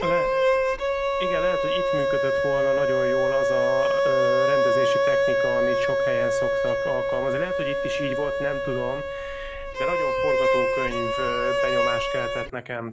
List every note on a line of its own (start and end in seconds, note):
0.00 0.78 C5
0.78 9.74 C#5
9.74 10.91 C5
10.91 12.46 C#5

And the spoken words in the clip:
Le, igen, lehet, hogy itt működött volna nagyon jól az a rendezési technika, amit sok helyen szoktak alkalmazni. Lehet, hogy itt is így volt, nem tudom, de nagyon forgatókönyv benyomást keltett nekem.